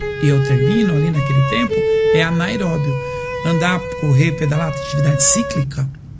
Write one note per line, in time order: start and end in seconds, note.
0.00 1.13 G#4
1.14 1.69 C#5
1.69 2.25 A4
2.25 4.51 B4
4.53 5.64 C#5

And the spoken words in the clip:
e eu termino ali naquele tempo é anaeróbio. Andar, correr, pedalar, atividade cíclica